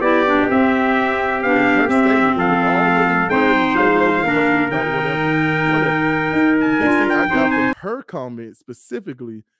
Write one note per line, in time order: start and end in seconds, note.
0.00 0.47 B3
0.00 0.25 E4
0.00 2.34 G4
0.00 0.47 D5
0.26 0.48 D4
0.48 1.42 C4
0.48 1.43 C4
0.48 1.42 E5
1.42 1.88 B3
1.42 1.88 D4
1.42 1.89 F5
1.88 3.28 C4
1.88 2.35 C4
1.88 2.36 E5
2.35 3.29 F3
2.35 3.31 A4
2.35 3.29 F5
3.29 3.76 C4
3.29 4.23 D#4
3.29 4.24 C5
3.29 3.76 G5
3.76 4.23 G#3
3.76 4.69 F5
4.23 4.69 A#3
4.23 4.70 D4
4.23 7.29 A#4
4.69 6.32 D#3
4.69 6.82 D#4
4.69 6.58 G5
6.32 6.79 D#4
6.59 7.06 G#5
6.81 7.27 D4
6.81 7.26 F4
7.08 7.50 G5
7.26 7.73 D#4
7.26 7.73 C5
7.32 7.73 C4
7.50 7.73 G#5